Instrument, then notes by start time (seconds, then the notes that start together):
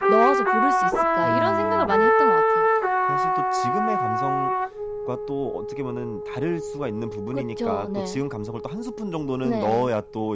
trombone
0.01 G4
0.46 F#4
0.95 E4
1.89 A4
2.82 F#4
4.70 G#4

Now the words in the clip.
넣어서 부를 수 있을까, 이런 음. 생각을 많이 했던 것 같아요. 사실 또 지금의 감성 과또 어떻게 보면 다를 수가 있는 부분이니까 그쵸, 또 네. 지금 감성을 또한 스푼 정도는 네. 넣어야 또